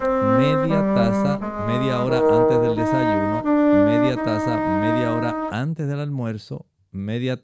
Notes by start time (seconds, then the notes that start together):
0.00 C4
0.68 G3
1.40 G#3
2.06 D#3
2.75 D#4
3.43 D4
4.15 D#4